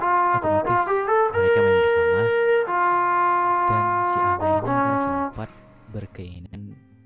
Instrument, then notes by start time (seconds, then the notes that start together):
trombone
0.00 F4
0.42 D#4
0.65 F4
0.87 G4
1.07 A4
1.33 A#4
2.66 F4
4.40 D#4
4.65 C#4